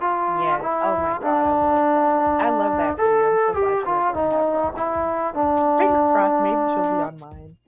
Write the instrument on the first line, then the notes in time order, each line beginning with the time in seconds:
trombone
0.00 F4
0.61 E4
1.21 D4
2.97 A4
3.54 G4
3.85 F4
4.14 D#4
4.76 E4
5.34 D4